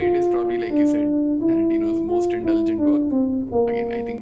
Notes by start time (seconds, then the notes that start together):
0.00 F4
0.69 D4
1.40 E4
2.08 F4
2.43 E4
2.78 D4
3.10 C4
3.51 A#3